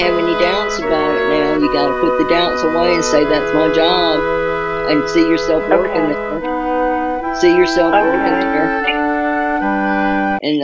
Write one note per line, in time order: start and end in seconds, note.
0.00 0.81 G#3
0.00 0.79 G#4
0.00 0.80 B4
0.00 1.60 E5
0.80 1.60 A#3
0.80 2.81 F#4
0.80 1.60 C#5
1.60 2.40 B3
1.60 8.00 B4
1.60 3.19 D#5
2.41 3.21 B2
2.81 3.20 A4
3.19 5.60 E3
3.19 6.38 G#4
3.19 6.39 E5
5.60 6.39 G#3
6.38 7.19 B3
6.38 7.18 D#4
6.38 7.21 F#5
7.19 8.79 E4
7.19 8.01 E4
7.19 8.80 G5
8.00 8.81 C#4
8.00 9.60 A4
8.79 10.39 D4
8.79 9.61 D4
8.79 9.60 F#5
9.60 10.39 G3
9.60 10.39 B4
9.60 10.39 G5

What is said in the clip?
have any doubts about it now. You got to put the doubts away and say, that's my job, and see yourself working Okay. there. See yourself working there. And